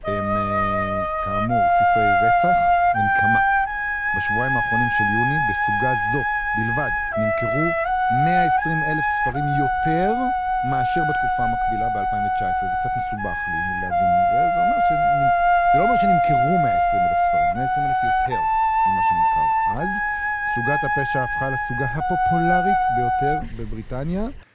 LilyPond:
\new Staff \with { instrumentName = "flute" } { \time 4/4 \tempo 4 = 82 dis''2 f''2 | g''4 gis''2.~ | gis''4.~ gis''16 e''4 fis''4 gis''16~ | gis''8. fis''2.~ fis''16~ |
fis''2 gis''4 f''4~ | f''1 | fis''4 a''2 gis''4~ | gis''2 fis''2 | }